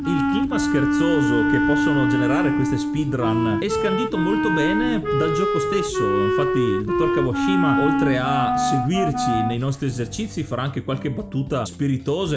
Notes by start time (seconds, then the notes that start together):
0.00 C#4
0.47 D4
3.17 E4
3.66 A4
4.10 D#4
5.01 G#4
5.91 F#4
6.85 F4
7.29 C#4
8.20 B3
8.90 A#3
9.10 B3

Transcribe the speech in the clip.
Il clima scherzoso che possono generare queste speedrun è scandito molto bene dal gioco stesso. Infatti, il dottor Kawashima, oltre a seguirci nei nostri esercizi, farà anche qualche battuta spiritosa